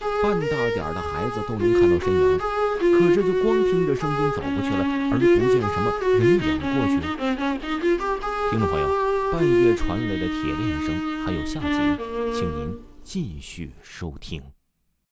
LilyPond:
\new Staff \with { instrumentName = "viola" } { \time 4/4 \tempo 4 = 150 gis'4 ais'4 gis'2 | f'4 fis'4 gis'4 f'4 | fis'2 gis'4 cis'4~ | cis'4 f'8 fis'8 gis'4 fis'8 f'8 |
dis'8 cis'4 dis'8 c'8 cis'8 dis'8 f'8 | g'8 gis'4 g'2 f'8~ | f'8 dis'2.~ dis'8~ | dis'4 d'4 ais2 | }